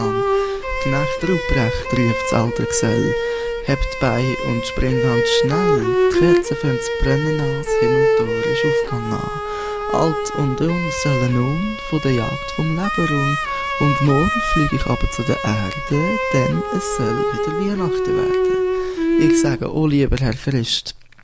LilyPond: \new Staff \with { instrumentName = "viola" } { \time 4/4 \tempo 4 = 98 g'4 c''4 b'4 c''4 | ais'2 c''2 | ais'4 gis'8 fis'8 f'8 ais'4.~ | ais'8 a'4 ais'4 gis'4.~ |
gis'4. c''4 cis''4.~ | cis''4 dis''4 cis''4 dis''4 | cis''2 c''4 gis'4~ | gis'4 fis'2 e'4 | }